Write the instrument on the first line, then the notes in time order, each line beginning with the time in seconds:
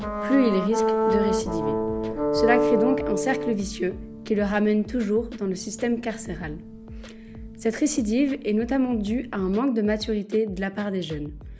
bassoon
0.00 G#3
0.70 A3
1.44 A2
2.14 D3
3.54 A3